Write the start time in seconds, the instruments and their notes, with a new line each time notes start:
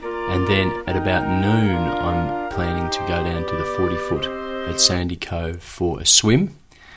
0.00 bassoon A#3, clarinet F4, oboe D5, flute A#5
0.84 bassoon D#4, clarinet D#4, oboe A#4, flute G5
1.66 bassoon D4, clarinet F4, flute F5
2.50 bassoon D#4, clarinet G4, flute G5
2.89 oboe C5
3.32 bassoon B3, flute D5, oboe D5
4.13 bassoon C4, oboe C5, flute D#5